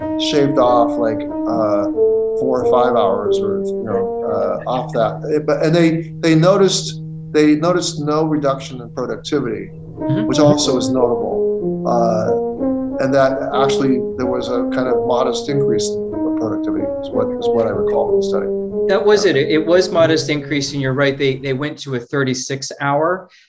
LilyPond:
\new Staff \with { instrumentName = "tuba" } { \time 4/4 \tempo 4 = 93 dis'4 d'4 dis'4 a4 | ais4 g4 ais4 dis4~ | dis1~ | dis2.~ dis8 dis'8 |
d'8 c'8 ais8 gis8 f4 ais8 c'8 | cis'4 gis4 cis'8 c'8 ais4 | gis4 dis'4 cis'8 b8 ais8 gis8 | g4 gis2 cis4 | }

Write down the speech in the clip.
shaved off like uh, four or five hours, or you know, uh, off that. It, but and they they noticed they noticed no reduction in productivity, mm-hmm. which also is notable. Uh, and that actually there was a kind of modest increase in productivity is what is what I recall from the study. That was it. It was modest increase, and you're right. They they went to a 36 hour,